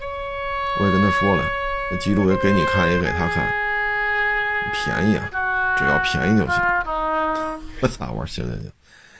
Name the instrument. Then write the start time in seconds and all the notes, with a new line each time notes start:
oboe
0.00 C#5
2.29 C5
3.03 G#4
5.31 F#4
6.46 F4
6.84 D#4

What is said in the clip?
我也跟他说了，那记录也给你看，也给他看，便宜啊，只要便宜就行。我操！我说行行行，